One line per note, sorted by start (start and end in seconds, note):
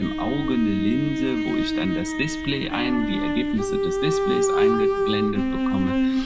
0.00 2.69 D#4
2.70 3.57 D4
3.57 5.34 G4
5.34 6.23 C4